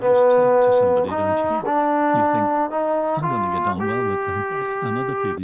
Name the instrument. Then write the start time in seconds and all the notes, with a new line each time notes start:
trombone
0.00 B3
1.10 D#4
1.65 D4
2.70 D#4
3.22 F4
3.79 G4